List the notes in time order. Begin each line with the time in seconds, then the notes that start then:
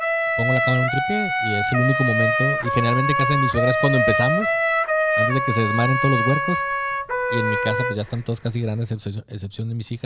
0.00 E5
0.88 F#5
1.73 D#5
2.64 C#5
3.53 D#5
4.41 E5
4.87 D#5
5.29 C#5
7.09 B4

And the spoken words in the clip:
pongo la cámara en un tripié y es el único momento. Y generalmente en casa de mi suegra es cuando empezamos, antes de que se desmadren todos los huercos. Y en mi casa, pues ya están todos casi grandes, excepción, excepción de mis hijas.